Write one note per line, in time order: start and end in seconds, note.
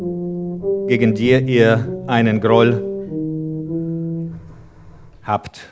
0.00 0.61 F3
0.62 1.23 G3
1.24 1.85 C3
1.85 2.46 F#3
2.46 3.07 G3
3.07 3.67 D#3
3.67 4.28 E3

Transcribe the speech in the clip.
gegen die ihr einen Groll habt.